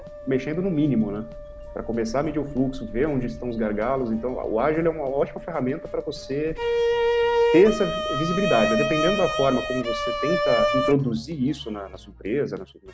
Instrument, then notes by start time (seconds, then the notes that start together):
violin
0.00 D5
6.56 A#4
7.65 D#5
9.84 D5